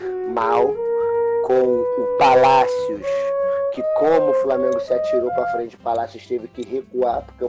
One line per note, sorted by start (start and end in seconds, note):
0.00 0.38 F#4
0.38 0.75 G#4
0.75 1.50 A#4
1.51 3.00 B4
3.00 3.75 C#5
3.75 4.11 D#5
4.11 4.47 C5
4.47 4.84 C#5
4.87 5.25 D#5
5.25 5.63 F5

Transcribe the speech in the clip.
mal com o Palácios, que como o Flamengo se atirou para frente, o Palácios teve que recuar, porque o